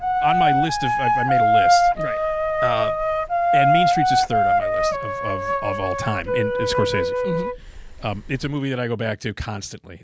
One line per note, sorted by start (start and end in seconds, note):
0.00 0.66 F#5
0.67 1.28 G#5
1.28 1.94 F5
1.95 3.27 D#5
3.28 3.92 F5
3.92 4.25 F#5
4.30 4.60 F5
4.60 4.91 D#5
4.91 6.23 C#5
6.25 7.57 B4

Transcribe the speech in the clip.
on my list of. I've, I made a list, right, and Mean Streets is third on my list of of, of all time in of Scorsese films. Um, it's a movie that I go back to constantly.